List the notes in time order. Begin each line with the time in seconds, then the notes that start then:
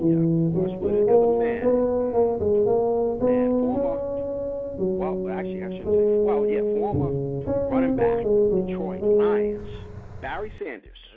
0.00 E3
0.55 F#3
0.83 G#3
1.07 A#3
1.61 B3
2.13 A#3
2.39 G#3
2.66 A#3
3.20 B3
3.73 C#4
4.78 F#3
5.85 G#3
6.92 C#3
7.46 C#4
7.71 C4
7.97 A#3
8.23 G#3
8.51 F#3
9.00 G#3